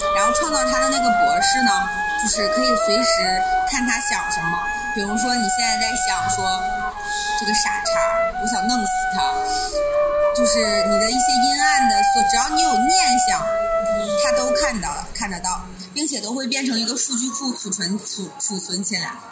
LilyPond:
\new Staff \with { instrumentName = "flute" } { \time 4/4 \tempo 4 = 130 d''4 dis''4 f''4 g''4 | gis''4 dis''4 e''4 fis''4 | gis''2. fis''4~ | fis''2. gis''4~ |
gis''4 e''4 fis''2~ | fis''4 d''2 e''4 | fis''4 g''2 fis''4~ | fis''4 e''4. d''4. | }